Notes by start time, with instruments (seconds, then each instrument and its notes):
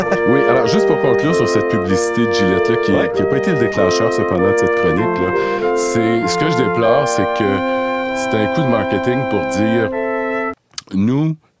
0.00 tuba A#3, trombone A#3, horn F4, trumpet D5
0.33 tuba G#3
0.64 tuba G3, horn G4, trumpet D#5
1.26 tuba A3, trombone C4, horn F4
1.87 trombone A#3, tuba A#3, trumpet D5
2.50 tuba A3
3.12 tuba G3, horn G4, trumpet D#5
3.74 tuba A3, trombone C4, horn F4
4.36 tuba A#3, trombone A#3, trumpet D5
4.97 tuba F3, trombone A3, trumpet C5
5.30 tuba G3, trombone A#3
5.57 tuba A3, trombone C4, trumpet F5
6.19 tuba F3, trombone F4, horn A4
6.82 tuba A#3, horn D5, trumpet G5
7.43 tuba C4, horn C5
8.07 trombone E4
9.91 trombone A4, trumpet E5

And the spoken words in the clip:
oui, alors juste pour conclure sur cette publicité de Gillette-là, qui n'a Ouais. pas été le déclencheur cependant de cette chronique-là, c'est ce que je déplore, c'est que c'est un coup de marketing pour dire nous,